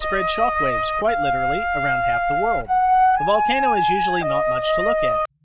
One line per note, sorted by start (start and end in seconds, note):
0.00 1.04 D#5
1.06 2.64 F5
2.66 3.16 F#5
3.16 4.21 G#5
4.21 5.25 D#5